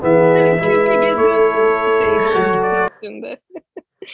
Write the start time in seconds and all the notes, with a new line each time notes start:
0.00 E3 B3 G#4 E5
0.58 G#3 E4 B4
1.17 A3 A4 C#5
2.05 G#3
2.33 F#3 F#4
2.62 D5